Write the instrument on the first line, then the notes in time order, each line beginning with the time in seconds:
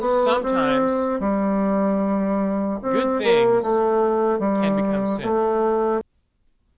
bassoon
0.00 B3
0.42 C4
1.20 G3
2.82 C4
3.23 A#3
3.62 A3
4.39 G3
5.23 A3